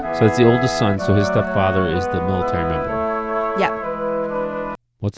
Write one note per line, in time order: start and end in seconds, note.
0.00 0.98 E3
0.00 0.95 B3
0.00 0.97 G#4
0.00 0.97 E5
0.95 1.93 F#3
0.95 1.90 A3
0.95 2.38 F#4
0.95 1.45 D5
1.45 1.92 C#5
1.90 2.86 G#3
1.90 2.85 B3
1.90 2.87 B4
2.38 4.28 E4
2.86 3.81 A3
2.86 3.79 A3
2.86 3.83 C#5
3.79 4.75 E3
3.79 4.74 G#3
3.79 4.75 B4
4.28 4.75 D4